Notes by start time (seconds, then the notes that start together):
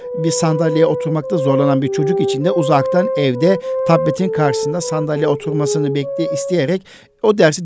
0.00 B4
1.21 C5
1.80 G4
2.40 C5
3.31 B4
3.61 C5
4.17 A4
4.78 B4
5.11 A4
5.40 G#4
6.00 C#5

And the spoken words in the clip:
bir sandalyeye oturmakta zorlanan bir çocuk için de uzaktan evde tabletin karşısında sandalye oturmasını bekle isteyerek o dersi